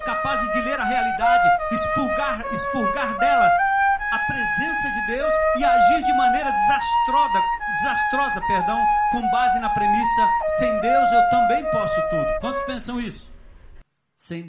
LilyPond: \new Staff \with { instrumentName = "flute" } { \time 4/4 \tempo 4 = 150 dis''2 fis''4 f''4 | dis''2 cis''2 | f''4 g''4 gis''2~ | gis''4 dis''4 f''4 fis''4 |
gis''4 ais''2 gis''4~ | gis''4 ais''8 gis''4. fis''4 | gis''4 ais''4 dis''4 f''4~ | f''4 dis''2 cis''4 | }